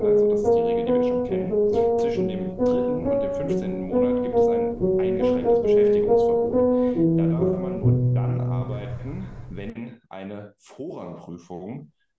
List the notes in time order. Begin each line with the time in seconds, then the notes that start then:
0.00 G#3
0.44 A#3
0.86 B3
1.29 F#3
1.50 G#3
1.73 A#3
2.15 F#3
2.58 B3
3.04 C#4
3.48 F#3
3.91 B3
4.32 A#3
4.80 F#3
5.19 B3
5.44 A#3
5.62 G#3
6.07 A#3
6.52 B3
6.95 E3
7.39 F#3
7.83 B2